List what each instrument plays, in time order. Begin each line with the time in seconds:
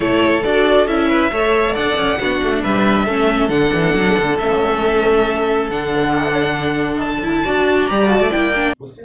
0.00 cello A3, viola E4, violin A4 C#5
0.44 cello D4, viola F#4, violin D5
0.86 cello C#4, viola E4, violin E5
1.08 violin B4
1.31 cello A3, viola A4, violin C#5
1.74 cello D4, violin D5 F#5
1.96 cello C#4
2.19 cello B3, viola D4, violin F#4
2.42 cello A3
2.62 cello G3, violin B4 E5
3.05 cello A3, viola C#4, violin A4
3.49 cello D3, viola D4, violin F#5
3.73 cello E3
3.94 cello F#3
4.18 cello D3
4.38 cello A3, viola C#4, violin E5
5.69 cello D3, viola D4, violin F#5
7.00 violin A5
7.22 viola E4
7.44 cello D4, viola F#4, violin D5
7.86 cello G3, viola G4, violin A#5
8.07 viola F#4, violin A5
8.20 cello A3
8.31 cello A#3, viola E4, violin G5
8.55 viola D4